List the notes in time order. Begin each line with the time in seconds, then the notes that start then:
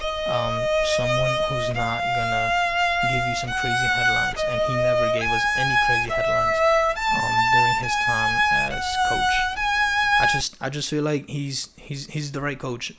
0.00 D#5
1.74 F5
3.46 F#5
4.36 D#5
5.20 G#5
6.09 E5
6.95 A5
7.83 G#5
8.70 F#5
9.56 G#5